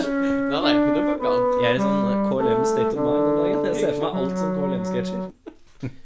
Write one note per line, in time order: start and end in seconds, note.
0.00 0.59 C#4
0.60 1.18 D4
1.18 1.76 B3
1.76 2.35 G3
2.37 2.94 A3
2.94 4.11 D3
4.11 5.29 F#3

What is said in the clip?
Nei, nei, hun er bare gal. Jeg er i sånn KLM state of mind om dagen. Jeg ser for meg alt som KLM-sketsjer.